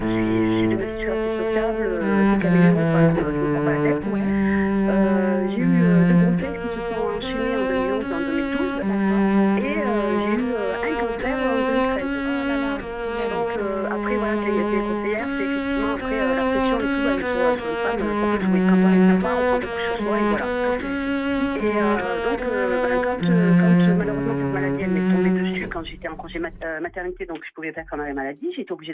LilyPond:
\new Staff \with { instrumentName = "cello" } { \time 4/4 \tempo 4 = 75 a,4 a4. g8 f8 e8 | d4 g2 f4 | ais4 c'4 cis'4 g4 | gis4 ais4 c'4 cis'4 |
ais4 gis2 cis'4 | c'4 cis'8 b8 ais8 gis8 fis4 | b8 ais8 gis8 b8 cis'4 gis8 ais8 | b4 f4 cis4 fis4 | }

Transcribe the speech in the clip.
Je suis, je suis de nature assez sociable, euh, assez caméléon. Enfin, je me, je me prends pas la tête. Ouais, Euh, j'ai eu euh, deux grossesses qui se sont enchaînées en 2011 et en 2012, d'accord. Et euh, j'ai eu euh, un cancer en 2013. Oh là là, Ilem. Donc euh, après voilà, télé- téléconseillère, c'est effectivement après euh, la pression et tout euh, sur sur une femme, euh, ça peut jouer. Quand on est sympa, on prend beaucoup sur soi et voilà. Ok, ok. Et euh, donc ben quand euh, quand malheureusement cette maladie elle m'est tombée dessus quand j'étais en congé mat- maternité, donc je pouvais pas faire ma maladie, j'ai été obligée